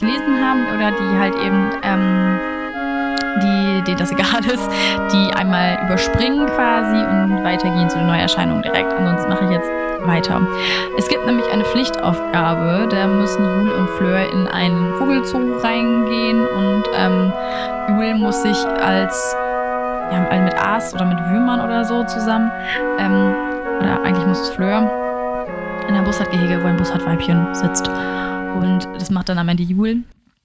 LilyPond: <<
  \new Staff \with { instrumentName = "flute" } { \time 4/4 \tempo 4 = 66 c''4 cis''4 dis''4 f''4 | cis''4 dis''4 e''4 dis''8 e''8 | fis''4 e''4 dis''4 cis''4 | dis''4 e''4 dis''4 cis''4~ |
cis''4 dis''2 e''4 | fis''8 e''8 dis''4 e''4 cis''4~ | cis''4 b'4 cis''4 dis''4 | cis''4 b'4 ais'2 | }
  \new Staff \with { instrumentName = "oboe" } { \time 4/4 gis'4. g'8 gis'2~ | gis'4 ais'4 gis'4 fis'4 | b'4. fis'4 gis'8 ais'4 | b'4. ais'8 b'2 |
ais'4 b'2. | fis'2 gis'4 fis'4~ | fis'1 | gis'2 fis'2 | }
  \new Staff \with { instrumentName = "clarinet" } { \time 4/4 dis'4 cis'4 dis'4 cis'4~ | cis'2 b8 cis'8 dis'4~ | dis'4. cis'8 dis'8 e'8 fis'4~ | fis'4 e'4 fis'4 gis'4 |
fis'2. b4 | cis'4 b2 ais4~ | ais4 d'4 cis'4 b4 | gis4 cis'2. | }
  \new Staff \with { instrumentName = "bassoon" } { \time 4/4 gis4 ais4 c'4 cis'4~ | cis'4 g4 gis8 ais8 b8 cis'8 | dis'8 cis'8 gis8 ais8 b4 fis4 | b8 ais8 gis4 fis4 e4 |
fis4 b,4 b8 ais8 gis4 | ais4 b4 e4 fis4~ | fis4 b4 ais4 b4 | f2 fis2 | }
>>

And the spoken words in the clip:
gelesen haben oder die halt eben, ähm, die, denen das egal ist, die einmal überspringen quasi und weitergehen zu den Neuerscheinungen direkt. Ansonsten mache ich jetzt weiter. Es gibt nämlich eine Pflichtaufgabe, da müssen Jule und Fleur in einen Vogelzoo reingehen und ähm, Jule muss sich als ja, mit Aas oder mit Würmern oder so zusammen, ähm, oder eigentlich muss es Fleur, in einem Bussardgehege, wo ein Bussardweibchen sitzt. Und das macht dann am Ende Jul.